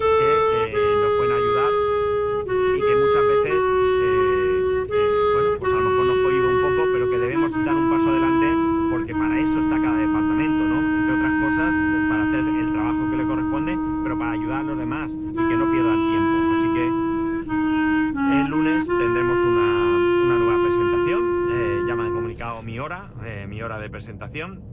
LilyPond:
\new Staff \with { instrumentName = "clarinet" } { \time 4/4 \tempo 4 = 86 a'4 gis'2~ gis'8 fis'8 | gis'4 fis'2 gis'4 | fis'2~ fis'8 e'16 dis'16 e'4~ | e'4 dis'2.~ |
dis'1~ | dis'2 e'2~ | e'4 dis'4 cis'8 dis'8 f'4~ | f'1 | }